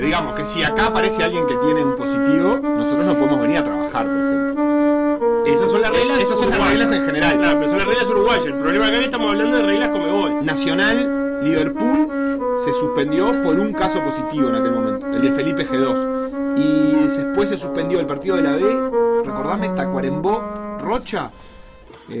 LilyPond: \new Staff \with { instrumentName = "bassoon" } { \time 4/4 \tempo 4 = 92 gis4 a4 b4 cis'4 | d'2 cis'4 d'4 | ais4 b4 cis'4 d'4 | b4 cis'4 d'2 |
cis'2 dis'8 cis'8 b4 | cis'4 dis'4 c'4 cis'4 | c'4 cis'2 cis4 | cis'8 c'8 ais8 gis8 fis4 gis4 | }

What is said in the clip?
digamos que si acá aparece alguien que tiene un positivo, nosotros no podemos venir a trabajar, por ejemplo. esas son las reglas. Eh, Esas son las reglas en general. Claro, pero son las reglas uruguayas. El problema acá es que estamos hablando de reglas Comebol. Nacional, Liverpool se suspendió por un caso positivo en aquel momento, el de Felipe G2. Y después se suspendió el partido de la B, recordame, Tacuarembó Rocha. Eh,